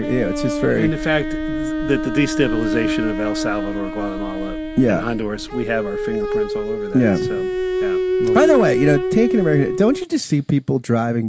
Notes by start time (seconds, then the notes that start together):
0.00 D4
0.72 D#4
5.49 G#4
6.98 F#4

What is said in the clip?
You know, it's just very. And the fact that the destabilization of El Salvador, Guatemala, Yeah. and Honduras, we have our fingerprints all over that. Yeah. So yeah, By the way, you know, taking America, don't you just see people driving